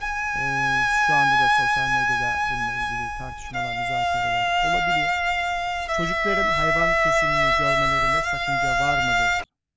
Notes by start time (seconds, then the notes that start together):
0.00 G#5
3.52 F5
5.88 E5
8.24 F5